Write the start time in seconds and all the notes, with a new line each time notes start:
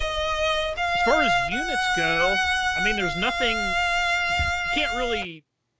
0.00 D#5
0.76 F5
1.50 F#5
2.99 F5